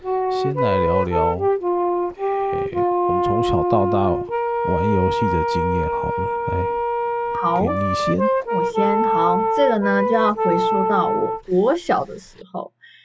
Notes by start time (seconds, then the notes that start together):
0.00 F#4
0.54 B4
1.09 A4
1.36 G4
1.58 F4
2.16 G4
2.69 F4
4.28 A#4
7.65 D5
8.16 C5
8.45 A#4
8.72 A4
9.79 B4
10.35 A4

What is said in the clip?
先来聊聊，诶，我们从小到大玩游戏的经验。好了，来，好，你先，我先。好，这个呢就要回溯到我国小的时候。